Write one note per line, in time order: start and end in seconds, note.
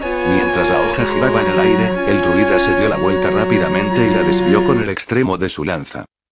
0.00 0.50 B3
0.00 0.96 F4
0.00 4.84 C#5
0.00 0.98 G#5
0.50 0.97 A#3
0.96 1.45 G#3
0.96 1.93 F#4
0.96 1.95 A#5
1.46 1.94 F#3
1.94 2.91 C#4
1.94 2.92 F4
1.94 2.92 G#5
2.91 4.84 F#3
2.91 3.90 F#4
2.91 4.84 A#5
3.90 4.84 F4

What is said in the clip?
Mientras la hoja giraba en el aire, el druida se dio la vuelta rápidamente y la desvió con el extremo de su lanza.